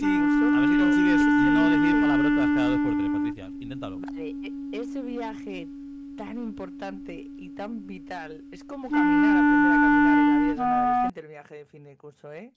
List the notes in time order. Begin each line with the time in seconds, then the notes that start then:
0.00 D4
3.33 C#4
8.90 D4
10.55 B3